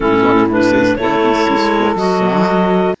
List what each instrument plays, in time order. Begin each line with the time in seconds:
0.00 cello A2, clarinet C#4 A4, saxophone E4
0.49 clarinet D4 B4
0.95 cello A3, clarinet E4 C#5, saxophone A4
1.49 cello G#3
1.95 cello F#3, clarinet F#4 D#5